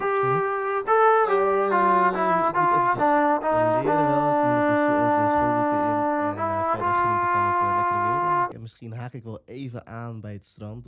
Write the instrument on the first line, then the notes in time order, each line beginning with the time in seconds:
trombone
0.00 G4
0.87 A4
1.28 G4
1.71 F4
2.14 E4
2.54 F4
2.98 D4
3.42 D#4
3.86 D4
6.36 E4
6.79 F4